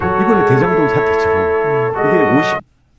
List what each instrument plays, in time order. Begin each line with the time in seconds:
0.00 tuba F#3, trombone F#4, horn A4, trumpet C#5
0.35 tuba G#3
0.62 tuba A3, trombone E4
1.94 tuba G#3, trombone F#4, trumpet D#5
2.26 tuba F#3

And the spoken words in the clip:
이번에 대장동 사태처럼 음. 이게 50